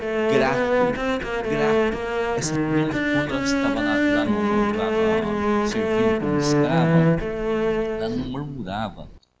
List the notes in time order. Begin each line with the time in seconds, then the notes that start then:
0.00 A3
0.45 B3
0.96 C4
1.22 A#3
1.44 A3
1.92 A#3
2.43 D#3
2.92 D4
3.29 C#4
3.77 D4
4.26 G#3
4.74 A3
5.23 G#3
5.72 A3
6.20 D3
6.69 E3
7.20 A3